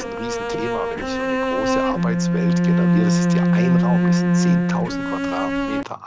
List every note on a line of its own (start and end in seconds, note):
0.00 0.97 A#3
1.01 1.94 C4
1.94 4.85 F3
4.87 5.83 C#4